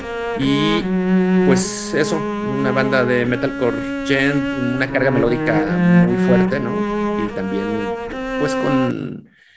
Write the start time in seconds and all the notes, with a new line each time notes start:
0.00 A#3
0.43 G#3
0.81 F#3
1.62 G#3
3.26 C#4
4.89 C#3
5.26 D#3
5.68 F3
6.08 F#3
6.48 G#3
7.29 A#3
8.12 C4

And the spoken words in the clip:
Y pues eso, una banda de metalcore gent, una carga melódica muy fuerte, ¿no? Y también pues con